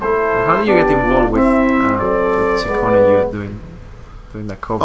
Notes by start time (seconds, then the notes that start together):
0.00 A3 E4 A4 C5
0.66 B3 D4 G4 D5
1.01 F4
1.32 C4 E4 E5
1.98 F#3 A4 D5
2.64 G#3 B3 B4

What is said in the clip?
How did you get involved with uh, with Ciccone Youth doing doing the cover?